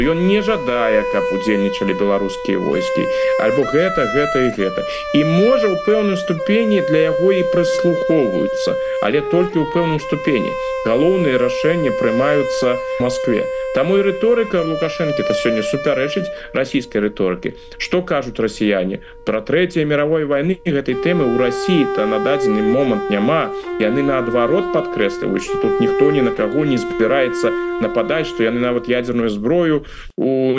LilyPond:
\new Staff \with { instrumentName = "violin" } { \time 4/4 \tempo 4 = 66 b'2. c''4 | e''4 d''2 c''4~ | c''2 gis'8 ais'8 c''4~ | c''1 |
d''2 ais'2~ | ais'2. g'4~ | g'2 f'2 | g'4 f'2. | }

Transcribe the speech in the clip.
ён не жадае каб удзельнічалі беларускія войскі альбо гэта гэта і гэта і можа у пэўным ступені для яго і прыслухоўваюцца але толькі ў пэўным ступені галоўныя рашэнні прымаюцца Москве. Таму і рыторыка лукашэнкі то сёння супярэчыць расійскай рыторыкі. Что кажуць расіяне? Про трэцяй мировой войны гэтай тэмы у Росіі то на дадзены момант няма. Яны наадварот подкрэсліваюць что тут ніхто ні на каго не збіраецца нападаць что яны нават ядерную зброю у